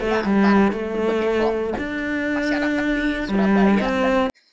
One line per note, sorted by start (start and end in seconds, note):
0.00 0.24 A3
0.24 0.72 G3
0.72 1.73 A3
1.78 3.28 D4
3.28 3.79 G3
3.80 4.30 C4